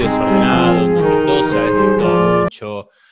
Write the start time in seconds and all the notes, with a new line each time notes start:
0.00 G#3 C4 D#4 G#4
0.25 G3
0.50 F3 F4
0.76 G#4
0.99 D#3 D#4 A#4
1.23 G4
1.50 G#3 G#4 C5
1.75 G3
2.00 F3 F4 D5